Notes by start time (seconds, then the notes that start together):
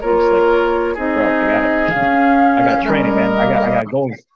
0.00 A#3 F4 A#4 C#5
0.93 C4 D#4 G#4 D#5
1.89 C#4 F5
2.86 G3 A#4 D#5
3.34 A#3